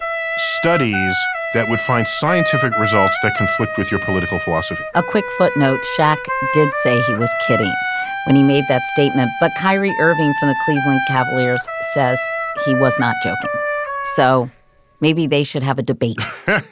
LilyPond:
\new Staff \with { instrumentName = "trumpet" } { \time 4/4 \tempo 4 = 134 e''2 fis''4 e''4~ | e''4 dis''4 e''4 fis''8 e''8 | dis''2. b'4~ | b'2 c''4 d''4 |
e''4 fis''4 g''2~ | g''2 a''2 | g''4 fis''4 e''2 | d''4 fis''4 d''4 cis''4 | }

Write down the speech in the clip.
studies that would find scientific results that conflict with your political philosophy. A quick footnote Shaq did say he was kidding when he made that statement, but Kyrie Irving from the Cleveland Cavaliers says he was not joking. So maybe they should have a debate.